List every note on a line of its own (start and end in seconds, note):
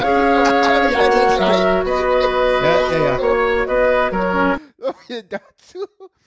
0.00 0.93 C#4
0.00 0.93 G#4
0.00 1.39 C#5
0.00 0.91 F5
0.93 1.38 A#3
0.93 4.33 F#4
0.93 1.38 F#5
1.38 1.83 F#3
1.38 1.84 A#4
1.38 1.83 E5
1.84 3.20 B3
1.84 3.21 B4
1.84 3.20 D#5
3.20 3.66 A#3
3.20 3.65 C#5
3.20 3.67 C#5
3.66 4.11 B3
3.66 4.11 B4
3.66 4.11 D#5
4.11 4.56 F#3
4.11 4.57 A#4
4.11 4.57 C#5
4.33 4.55 C#4